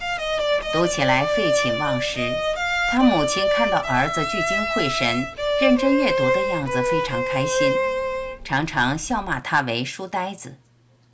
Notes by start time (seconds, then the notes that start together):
0.00 F5
0.18 D#5
0.39 D5
0.62 D#5
0.83 D5
2.15 D#5
2.55 F5
2.99 D5
3.83 E5
5.37 D5
5.76 C5
6.65 B4
7.09 C5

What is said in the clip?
读起来废寝忘食。他母亲看到儿子聚精会神、认真阅读的样子，非常开心，常常笑骂他为书呆子。